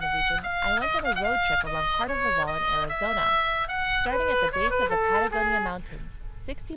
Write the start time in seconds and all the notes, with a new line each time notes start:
0.00 F#5
0.43 F5
0.80 D#5
1.04 F5
1.15 F#5
1.23 F5
1.65 D#5
2.07 C#5
2.46 D#5
2.88 E5
3.68 F#5
4.10 B4
4.52 C#5
4.70 B4
4.89 A4
5.31 G#4